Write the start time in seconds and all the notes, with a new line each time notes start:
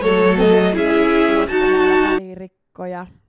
0.00 F#3 A3 A4 C#5
0.38 D#5
0.73 C#4 E4 G#4 E5
1.47 D#4 F#4 A5